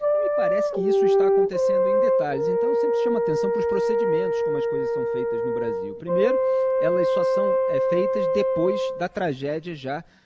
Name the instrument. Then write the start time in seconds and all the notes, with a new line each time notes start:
horn
0.00 D5
0.73 G4
1.52 C5
2.29 A#4
6.06 C5